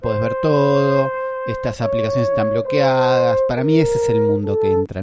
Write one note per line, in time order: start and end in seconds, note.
0.02 1.78 C5
1.78 2.65 C#5
2.65 3.53 C5
3.54 4.42 A#4
4.43 4.86 A4